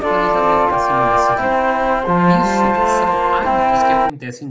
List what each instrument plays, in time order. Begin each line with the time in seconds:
0.00 cello D4, trombone F4, flute A4 D5
0.33 cello C4
0.69 cello A#3, flute D5 G5
1.36 cello C4, trombone E4, flute C5
2.06 cello F3, trombone F4, flute A5
2.41 cello G3
2.75 cello A3
3.07 cello A#3
3.44 cello C4, trombone E4, flute G5
3.79 flute A#4